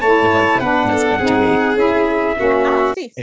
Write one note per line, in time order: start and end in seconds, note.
0.00 0.60 A3
0.00 0.61 E4
0.00 0.59 C#5
0.00 0.60 A5
0.59 1.18 B3
0.59 1.20 D4
0.59 0.88 B4
0.59 1.77 F#5
0.91 1.18 A4
1.18 1.75 C4
1.18 1.76 D#4
1.18 2.35 G#4
1.75 2.34 C#4
1.75 2.35 E4
1.75 2.94 E5
2.36 2.94 A#3
2.36 2.94 C#4
2.36 2.94 F#4